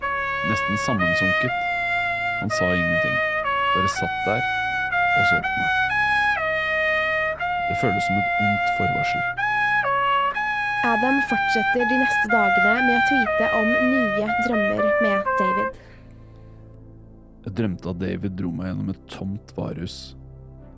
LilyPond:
\new Staff \with { instrumentName = "trumpet" } { \time 4/4 \tempo 4 = 122 cis''2 dis''4 f''4~ | f''4 dis''2 cis''4 | fis''2 f''4 fis''4 | gis''4 dis''2 f''4~ |
f''2. gis''4 | cis''4 gis''2 g''4 | gis''4 f''4 g''4 dis''4~ | dis''4 f''8 dis''8 d''4 c''4 | }